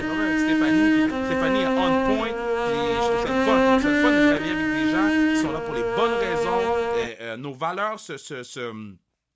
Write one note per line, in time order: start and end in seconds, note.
0.00 1.09 D#4
1.10 2.19 C4
2.19 3.27 A#3
3.27 3.81 C4
3.81 4.36 D4
4.37 5.45 D#4
5.45 7.07 A#3